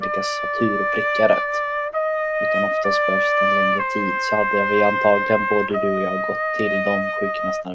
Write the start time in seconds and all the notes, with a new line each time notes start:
0.00 D5
1.93 D#5
2.84 D5
3.78 C5
5.73 D#5